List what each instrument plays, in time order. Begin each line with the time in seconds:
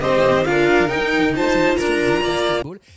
0.00 cello C4, viola G4, violin C5 D#5
0.44 cello D4, viola F4, violin A#4 F5
0.87 viola D#4, cello D#4, violin G5
1.34 viola F4, violin C5 A5
1.76 cello D4, violin A#4 A#5
2.21 cello A#3, violin D5